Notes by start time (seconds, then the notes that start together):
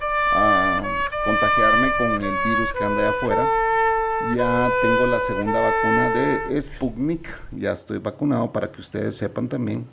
0.00 D5
0.82 C#5
1.11 D5
2.21 C#5
2.74 B4
3.29 A4
4.37 B4
5.45 A4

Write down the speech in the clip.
a contagiarme con el virus que anda allá afuera. Ya tengo la segunda vacuna de Sputnik, ya estoy vacunado para que ustedes sepan también